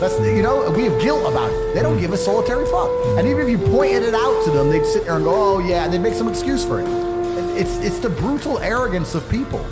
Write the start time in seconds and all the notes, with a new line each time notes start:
0.00 A4
2.06 B4
3.57 G4
4.03 A4
5.07 G4
5.59 F4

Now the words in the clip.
That's, you know, we have guilt about it. They don't mm. give a solitary fuck. Mm. And even if you pointed it out to them, they'd sit there and go, oh, yeah, and they'd make some excuse for it. It's it's the brutal arrogance of people.